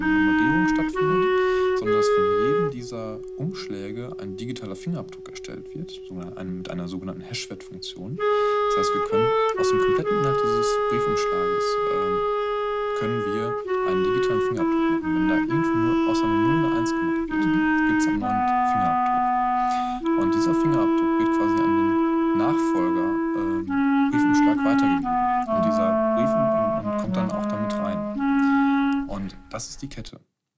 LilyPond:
\new Staff \with { instrumentName = "clarinet" } { \time 4/4 \tempo 4 = 66 dis'4 fis'4 gis'4 fis'4~ | fis'1~ | fis'4 gis'4 a'8 fis'8 gis'4~ | gis'2. fis'4 |
e'8 dis'8 e'2 dis'4 | b2 e'2~ | e'2 cis'8 d'8 cis'8 b8 | a4. gis16 fis16 gis4 cis'4 | }